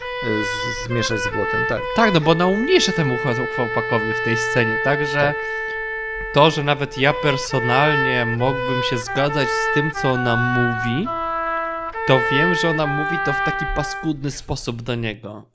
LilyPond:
\new Staff \with { instrumentName = "oboe" } { \time 4/4 \tempo 4 = 136 b'2 c''8 b'8 a'4 | b'4 a'2.~ | a'1~ | a'1 |
b'4 a'2 b'4~ | b'8 g'8 a'4. g'8 fis'4~ | fis'4 e'2 a'4~ | a'4 g'2. | }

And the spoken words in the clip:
y, z, zmieszać z błotem, tak. Tak, no bo ona umniejsza temu chł- chłopakowi w tej scenie, tak, że to, że nawet ja personalnie mógłbym się zgadzać z tym, co ona mówi, to wiem, że ona mówi to w taki paskudny sposób do niego.